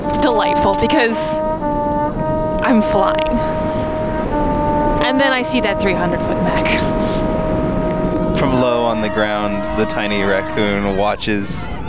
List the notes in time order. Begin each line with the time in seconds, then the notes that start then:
0.00 D4
1.10 D#4
1.59 D4
2.13 D#4
4.29 D4
5.37 D#4